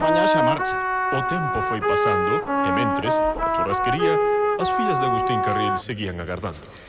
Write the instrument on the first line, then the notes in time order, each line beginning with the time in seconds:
trombone
0.00 D#4
0.58 F#4
1.81 G#4
2.46 C#4
3.04 D#4
3.38 E4
3.69 F#4
3.99 G#4
4.59 F#4